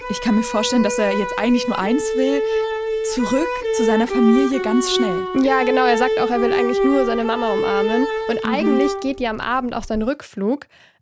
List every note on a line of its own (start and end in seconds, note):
0.00 1.82 B4
1.83 3.17 A4
3.17 3.62 B4
3.62 4.07 A4
4.08 4.53 G4
4.53 5.44 F#4
5.46 6.33 A4
6.33 7.23 G4
7.23 8.59 A4
8.61 9.06 G4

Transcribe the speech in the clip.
Ich kann mir vorstellen, dass er jetzt eigentlich nur eins will, zurück zu seiner Familie ganz schnell. Ja, genau. Er sagt auch, er will eigentlich nur seine Mama umarmen. Und mhm. eigentlich geht ja am Abend auch sein Rückflug.